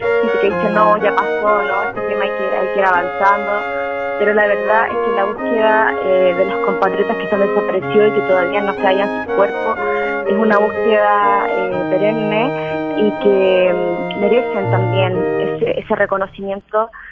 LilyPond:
<<
  \new Staff \with { instrumentName = "trumpet" } { \time 4/4 \tempo 4 = 123 f''8 fis''8 gis''4 fis''4 f''4 | dis''2 f''2~ | f''4 dis''4 cis''4 dis''4 | f''2 dis''2 |
f''4. fis''8 gis''4 fis''4 | f''4 dis''2 f''4 | g''1 | f''2. dis''4 | }
  \new Staff \with { instrumentName = "horn" } { \time 4/4 cis''4 c''4 ais'4 gis'8 ais'8 | c''2 cis''2~ | cis''4 c''4 ais'4 gis'4~ | gis'4 ais'2 gis'4~ |
gis'2. ais'8 c''8 | cis''2 c''4 ais'4~ | ais'2. c''4~ | c''4 ais'4. gis'8 g'4 | }
  \new Staff \with { instrumentName = "trombone" } { \time 4/4 ais'4 f'8 dis'8 cis'8 dis'8 f'8 fis'8 | gis'1~ | gis'4. fis'8 f'4 dis'4 | cis'2. c'4 |
cis'2 dis'4 cis'8 dis'8 | f'8 cis'8 ais'4 gis'4 d'4 | dis'1~ | dis'2 d'4 ais4 | }
  \new Staff \with { instrumentName = "tuba" } { \time 4/4 ais4 f4 ais4 cis'4 | gis2 cis'2~ | cis'4 gis4 ais4 c'4 | cis'4 ais4 fis4 gis4 |
cis4 cis'4 c'4 ais4 | gis4 g4 gis4 ais4 | dis2 dis'8 d'8 c'8 ais8 | gis8 f8 ais4 ais,4 dis4 | }
>>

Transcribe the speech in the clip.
gente que dice no, ya pasó, no, este tema hay que hay que ir avanzando pero la verdad es que la búsqueda eh, de los compatriotas que están desaparecidos y que todavía no se hallan sus cuerpos es una búsqueda eh, perenne y que mm, merecen también ese, ese reconocimiento.